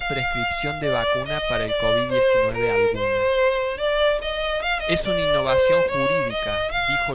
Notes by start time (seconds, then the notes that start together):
0.00 F5
0.83 D5
1.25 D#5
1.68 D5
2.09 C5
2.54 A#4
2.94 C5
3.77 D5
4.21 D#5
4.62 F5
4.79 D#5
5.05 D5
5.47 C5
5.87 C#5
6.30 D#5
6.71 F5